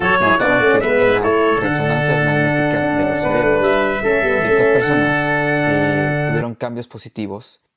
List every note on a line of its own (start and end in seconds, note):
0.00 0.38 F#3
0.00 0.19 F#4
0.00 0.17 A4
0.00 0.40 C#5
0.20 0.41 E4
0.20 0.38 G#4
0.38 0.59 B3
0.38 0.62 D4
0.38 0.78 F#4
0.38 0.80 D5
0.59 0.79 A3
0.59 0.82 C#4
0.80 1.22 G#3
0.80 1.19 B3
0.80 1.21 B4
0.80 1.20 E5
1.19 1.61 A3
1.19 1.60 E4
1.19 3.22 A4
1.19 1.63 C#5
1.61 2.81 D3
1.61 4.03 D4
1.61 3.62 F#5
2.81 3.00 D4
3.00 3.20 C#4
3.23 3.41 B3
3.23 4.03 B4
3.41 3.60 A3
3.60 4.00 G3
3.60 4.81 E5
4.03 4.21 A3
4.03 4.23 C#4
4.03 6.42 A4
4.21 4.42 G3
4.21 4.43 B3
4.44 4.84 A3
4.44 4.81 C#4
4.81 6.42 D3
4.81 6.42 D4
4.81 6.42 F#5